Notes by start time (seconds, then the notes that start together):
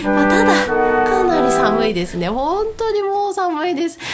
0.00 G3 D4 G4 B4
0.65 D#3 B3 F#4 A4
1.28 E3 E4 G4